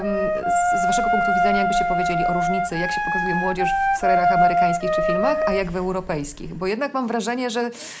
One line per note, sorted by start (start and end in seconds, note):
0.00 0.41 D#5
0.41 2.70 F5
2.70 3.54 G#5
3.58 4.00 G5
4.00 4.80 F5
4.80 5.64 D#5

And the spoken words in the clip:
z waszego punktu widzenia, jakbyście powiedzieli o różnicy, jak się pokazuje młodzież w serialach amerykańskich czy filmach, a jak w europejskich? Bo jednak mam wrażenie, że